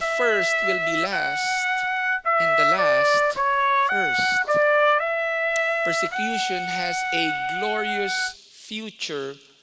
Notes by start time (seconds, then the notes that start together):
0.00 E5
1.11 F#5
2.24 E5
2.77 D5
3.35 C#5
3.88 F#5
4.47 D5
4.99 E5
6.11 F#5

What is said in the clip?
first will be last, and the last first persecution has a glorious future